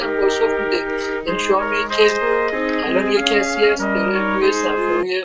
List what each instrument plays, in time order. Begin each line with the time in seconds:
0.00 bassoon D#3, viola D#4, trumpet G4 A#4
1.26 bassoon G#3, trumpet G#4 C5
1.57 trumpet A#4 C#5
1.89 viola G#4, trumpet C5 D#5
2.20 bassoon A#3
2.51 bassoon C4, viola D#4, trumpet G#4
2.84 bassoon G#3, viola C4
3.15 viola C#4, bassoon C#4, trumpet F5
3.78 bassoon G3, trumpet A#4 D#5
4.12 viola D#4, trumpet C#5
4.41 bassoon G#3, trumpet G#4 C5
4.76 viola F4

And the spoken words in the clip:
هم پاسخ میده. یعنی شما می‌دید که الان یه کسی هست داره روی صفحه